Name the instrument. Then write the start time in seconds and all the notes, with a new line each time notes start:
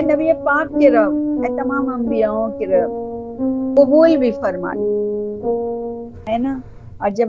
tuba
0.00 C#4
0.72 D4
1.36 B3
2.06 C#4
2.71 A#3
3.38 C4
4.06 C#4
4.72 G#3
5.42 A#3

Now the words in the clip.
نبی پاک کے رب، اے تمام انبیاؤں کے رب، قبول بھی فرما لے۔ ہے نا؟ اور جب